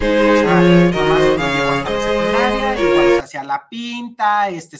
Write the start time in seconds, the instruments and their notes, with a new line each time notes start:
0.00 cello G#3, viola D#4, violin G#4 C5
0.45 cello F3, viola F4, violin C#5
0.91 cello D#3, viola F#4, violin A#4 D#5
1.16 violin C5
1.37 cello C#3, viola G#4, violin C#5 F5
1.85 cello G#3, violin C5 D#5
2.75 cello A#3, viola F4, violin A#4 C#5